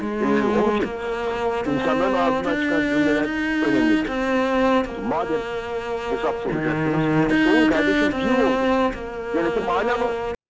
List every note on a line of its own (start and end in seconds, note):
0.00 0.81 G#3
0.83 1.64 A#3
1.64 2.44 C4
2.44 3.24 D4
3.24 4.05 D#4
4.07 4.84 C4
4.84 6.46 A#3
6.51 7.29 D#3
7.29 7.70 D#4
7.74 8.11 D4
8.11 8.92 C4
8.93 10.35 A#3